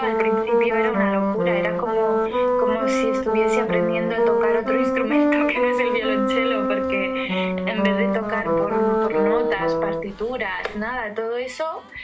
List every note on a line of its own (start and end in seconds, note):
0.00 0.46 A3
0.46 0.68 A#3
0.68 0.91 A3
0.92 1.36 G3
1.36 1.82 F3
1.83 2.29 A3
2.30 2.77 B3
2.78 3.24 C4
3.25 3.67 A3
3.67 4.13 F3
4.15 4.62 A#3
4.64 5.08 C4
5.08 5.53 D4
5.53 5.99 B3
6.01 7.28 C4
7.28 7.74 F#3
7.76 8.20 G3
8.20 8.43 G#3
8.43 8.66 E3
8.68 9.10 A3
9.10 9.56 D#3
9.58 10.04 E3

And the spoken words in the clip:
Al principio era una locura, era como, como si estuviese aprendiendo a tocar otro instrumento que no es el violonchelo, porque en vez de tocar por, por notas, partituras, nada, todo eso